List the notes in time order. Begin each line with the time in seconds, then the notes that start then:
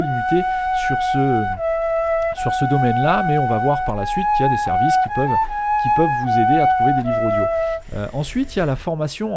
0.00 F#5
1.56 E5
2.34 F#5
3.92 G#5
4.66 F#5
5.08 G#5
5.26 A5
5.48 G#5
6.24 F#5
7.03 E5